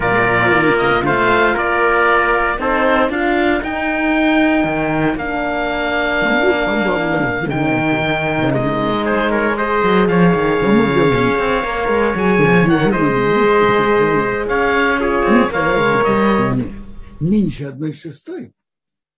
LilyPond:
<<
  \new Staff \with { instrumentName = "oboe" } { \time 4/4 \tempo 4 = 116 d''4. dis''8 f''4 d''4~ | d''4 c''4 f''4 g''4~ | g''2 f''2~ | f''2~ f''8 g''4.~ |
g''8 dis''4 c''8 cis''8 dis''4 f''8~ | f''2.~ f''8 gis''8~ | gis''8 fis''8 dis''2. | f''4 cis''4 f''4 dis''4 | }
  \new Staff \with { instrumentName = "trumpet" } { \time 4/4 ais'2 c''4 ais'4~ | ais'4 a'4 ais'2~ | ais'1~ | ais'1~ |
ais'4. gis'8 ais'8 c''4 cis''8~ | cis''1~ | cis''4 c''2. | cis''4 gis'4 cis''2 | }
  \new Staff \with { instrumentName = "horn" } { \time 4/4 f'1~ | f'4 dis'4 f'4 dis'4~ | dis'2 d'2~ | d'2~ d'8 dis'4.~ |
dis'2~ dis'8 gis'4.~ | gis'2~ gis'8 ais'4 gis'8~ | gis'8 ais'8 gis'2.~ | gis'4 f'4 ais'2 | }
  \new Staff \with { instrumentName = "cello" } { \time 4/4 ais,4 ais4 a4 ais4~ | ais4 c'4 d'4 dis'4~ | dis'4 dis4 ais2~ | ais2~ ais8 dis4.~ |
dis8 gis2~ gis8 fis8 f8 | dis8 cis4 cis'8 c'8 ais8 gis8 fis8 | f8 dis8 gis2. | cis'4. c'8 ais8 gis8 g4 | }
>>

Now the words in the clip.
Не обманывайте один другого. Талмуд подробно разбирает правила эти. Талмуд говорит так, что в движимом имуществе правило такое. Если разница в цене меньше одной шестой,